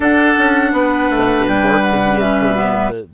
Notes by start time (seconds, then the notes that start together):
0.00 D4 A4 F#5
0.38 C#4
0.72 B3 B4
1.10 A3
1.47 G3 G5
1.81 F#5
2.18 C#4 E5
2.54 B3